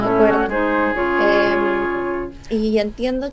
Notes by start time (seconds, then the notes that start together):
0.00 A3 C#4 E4 C#5
0.29 F#4
0.46 G#3 D#4 G#4 C5
0.94 C#3 F4 C#5